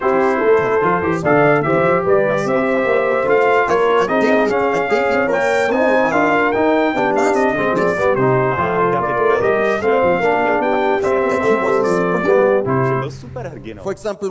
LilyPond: <<
  \new Staff \with { instrumentName = "trumpet" } { \time 4/4 \tempo 4 = 147 c''2. f''4 | e''4 d''4 e''2 | f''4 cis''4 dis''4 f''4~ | f''4 g''4 gis''4 f''4 |
g''4. f''8 dis''4 d''4 | c''2 d''4 dis''4 | f''2 g''4 e''4~ | e''4 d''2 c''4 | }
  \new Staff \with { instrumentName = "horn" } { \time 4/4 g'4 a'2 d''4 | c''4 b'4 c''2~ | c''4 ais'4 gis'2 | cis''2 c''4 ais'4~ |
ais'4 g'4. gis'4 g'8~ | g'4 a'4 ais'2 | c''4 ais'8 gis'8 g'2 | a'2 g'2 | }
  \new Staff \with { instrumentName = "trombone" } { \time 4/4 e'2 f'8 g'8 a'4 | g'1 | f'2 dis'4 cis'4 | gis'4 ais'4 dis'4 f'4 |
dis'4 d'4. c'4 b8 | dis'4 f'2 g'4 | c'4 d'2 c'4~ | c'2 b4 e'4 | }
  \new Staff \with { instrumentName = "tuba" } { \time 4/4 c'4 a4 f8 e8 d4 | e8 f8 g4 c'4 ais4 | a4 ais4 c'4 cis'4~ | cis'8 c'8 ais4 c'4 d'4 |
dis'4 b4 c'8 gis8 f8 g8 | c4 f4 ais8 a8 g4 | a8 f8 ais4 b4 c'8 b8 | a8 g8 f4 g4 c4 | }
>>